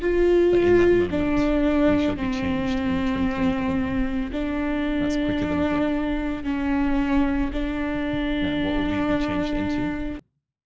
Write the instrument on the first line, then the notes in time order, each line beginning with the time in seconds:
viola
0.00 F4
1.11 D4
2.16 C4
4.31 D4
6.43 C#4
7.52 D4